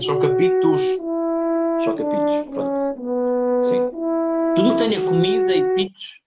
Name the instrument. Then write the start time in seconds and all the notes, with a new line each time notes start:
horn
0.00 F#4
0.98 E4
1.96 D4
2.46 C#4
2.96 B3
3.92 E4
4.88 F#4